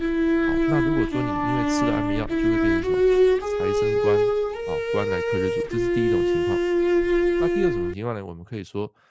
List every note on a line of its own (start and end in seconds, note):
0.00 1.11 E4
1.11 2.25 D4
2.30 2.83 E4
2.83 3.39 F#4
3.41 4.54 G#4
4.54 5.67 A#4
5.70 7.93 F4